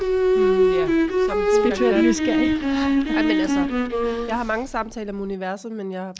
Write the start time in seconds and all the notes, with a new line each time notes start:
0.00 F#4
0.87 E4
1.09 F#4
1.28 G#4
1.76 F#4
1.94 E4
2.15 D#4
2.60 C#4
3.05 D#4
3.46 C#4
3.69 B3
3.90 A#3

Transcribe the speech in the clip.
Mm, ja, yeah. som Spirituelt nysgerrig. Ej, men altså, jeg har mange samtaler om universet, men jeg...